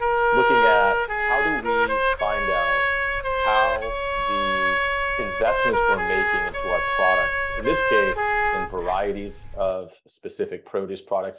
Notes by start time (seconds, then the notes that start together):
0.00 A#4
1.08 G#4
1.64 A#4
1.88 C5
2.18 C#5
3.23 C5
3.81 C#5
5.45 C5
5.72 A#4
5.96 G#4
6.53 C#5
7.64 C5
8.15 G#4